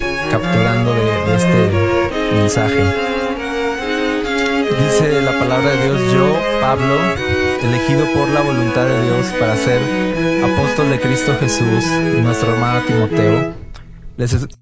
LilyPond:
<<
  \new Staff \with { instrumentName = "violin" } { \time 4/4 \tempo 4 = 142 gis''4 f''4 dis''4 f''16 dis''8. | cis''4 dis''4 f''2 | fis''2 f''4 dis''4 | f''4 fis''4 dis''2 |
e''4 fis''4 gis''2~ | gis''4 fis''2. | gis''2 fis''4 gis''4~ | gis''4 fis''2 e''4 | }
  \new Staff \with { instrumentName = "violin" } { \time 4/4 cis''2~ cis''8 c''4. | ais'4 gis'2. | ais'4 gis'2.~ | gis'4 ais'8 c''8 cis''4 c''4 |
cis''4 b'2. | cis''2 b'2~ | b'2.~ b'8 a'8 | b'8 gis'8 cis''4 b'8 a'8 gis'4 | }
  \new Staff \with { instrumentName = "viola" } { \time 4/4 f'8 fis'8 gis'2~ gis'8 fis'8 | f'4 dis'4 cis'2~ | cis'4 dis'4 cis'4 gis4 | cis'2 fis'4 gis'4~ |
gis'4 fis'4 e'2~ | e'2 dis'8 cis'8 dis'4 | e'4 b8 cis'8 dis'4 e'4~ | e'2 dis'4 e'4 | }
  \new Staff \with { instrumentName = "cello" } { \time 4/4 cis8 dis8 f8 fis8 gis4 f4 | ais4 c'4 cis'4 c'4 | ais4 c'4 cis'4 c'4 | cis'4 ais4 fis4 gis4 |
cis'4 dis'4 e'4. dis'8 | cis'8 b8 a8 fis8 b8 a8 gis8 fis8 | e8 fis8 gis8 a8 b8 a8 gis8 fis8 | e4 a4 b4 e4 | }
>>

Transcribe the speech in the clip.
capturando de, de este mensaje. Dice la palabra de Dios, yo, Pablo, elegido por la voluntad de Dios para ser apóstol de Cristo Jesús y nuestro hermano Timoteo, les,